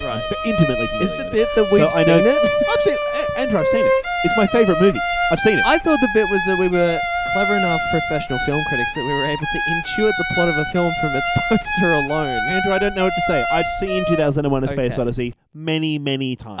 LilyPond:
\new Staff \with { instrumentName = "violin" } { \time 4/4 \tempo 4 = 134 dis''2. d''4~ | d''1 | c''4 f''4 dis''4 f''4 | g''4 gis''2 f''4~ |
f''2~ f''8 fis''8 gis''4 | ais''4 gis''4 fis''2 | f''2 gis''4 fis''4~ | fis''4 f''2 dis''4 | }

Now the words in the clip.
I'm Right. intimately familiar Is the with it. bit that we've I know- seen it? I've seen A- Andrew. I've seen it. It's my favorite movie. I've seen it. I thought the bit was that we were clever enough professional film critics that we were able to intuit the plot of a film from its poster alone. Andrew, I don't know what to say. I've seen 2001: A Space Okay. Odyssey many, many times.